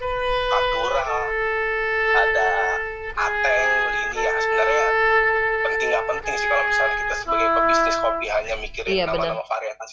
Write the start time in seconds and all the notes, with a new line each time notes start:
0.00 B4
1.05 A4
3.16 G#4
4.15 A4
6.24 G#4
7.26 E4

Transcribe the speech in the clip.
Katura ada Ateng Lini ya. Sebenarnya penting nggak penting sih kalau misalnya kita sebagai pebisnis kopi hanya mikirin Iya, nama-nama varietas